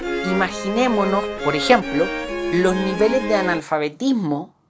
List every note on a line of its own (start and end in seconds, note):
0.00 0.47 C#4
0.00 0.22 F4
0.00 0.26 G#4
0.00 0.47 F5
0.24 0.46 G4
0.24 0.49 A#4
0.47 1.37 G#3
0.47 1.82 G#4
0.47 1.38 C5
0.47 1.38 D#5
1.38 1.83 C#4
1.38 1.61 C#5
1.38 1.81 F5
1.62 1.81 C5
1.81 2.27 A#3
1.81 2.04 C#4
1.81 2.71 C#5
1.81 2.26 G5
2.04 2.27 D#4
2.27 3.60 G#3
2.27 2.71 F4
2.27 3.60 G#5
2.71 2.93 D#4
2.71 2.95 C5
2.95 3.17 C#4
2.95 3.18 A#4
3.17 3.60 D#4
3.17 3.60 C5